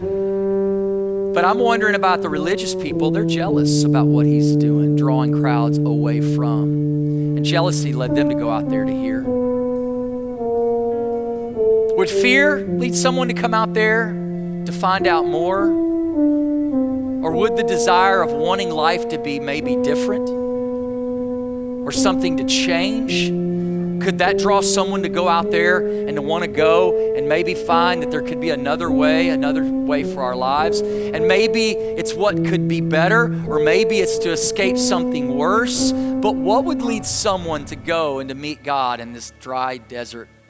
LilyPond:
\new Staff \with { instrumentName = "tuba" } { \time 4/4 \tempo 4 = 52 g2 fis8 e8 d4~ | d2. d'8 c'8 | b4 ais4 a8 g8 f4~ | f4 f'8 e'8 d'8 c'8 ais4~ |
ais4 b2 c'4 | f4 g4 gis4 a4 | b4 c'4 fis8 gis8 a4 | e4 a4 b4 c'4 | }